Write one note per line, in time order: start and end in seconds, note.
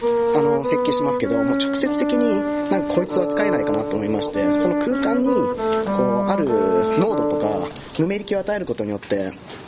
0.00 0.60 A#3
0.60 1.21 B3
1.21 1.83 C#4
1.83 3.06 D4
3.08 4.32 D3
4.32 4.89 D4
4.89 5.20 C#4
5.24 5.55 B3
5.56 5.84 A3
5.84 6.46 G3
6.47 7.07 A3
7.07 7.69 D3